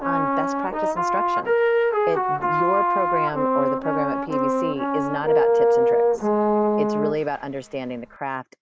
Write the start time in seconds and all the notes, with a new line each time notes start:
0.00 C#4
0.73 D#4
0.96 F4
1.45 A#4
1.92 G#4
2.15 F#4
2.41 F4
3.34 C4
3.81 C#4
4.28 C4
4.76 C#4
5.23 A#3
6.21 G#3